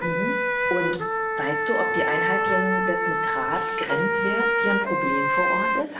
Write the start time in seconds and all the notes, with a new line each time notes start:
0.00 B4
0.99 A4
3.88 A#4
4.85 C5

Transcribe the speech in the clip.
Mhm. Und weißt du, ob die Einhaltung des Nitratgrenzwerts hier ein Problem vor Ort ist?